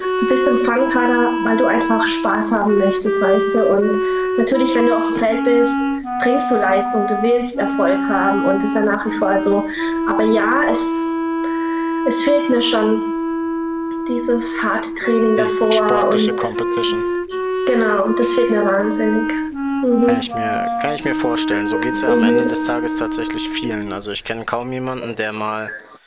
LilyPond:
\new Staff \with { instrumentName = "clarinet" } { \time 4/4 \tempo 4 = 80 fis'4 e'2~ e'8 fis'8 | g'4 fis'4 e'4 cis'4 | b2 cis'2 | dis'4 e'2.~ |
e'1 | fis'2 f'4 fis'4 | f'4 dis'4 cis'8 c'8 ais4 | dis'1 | }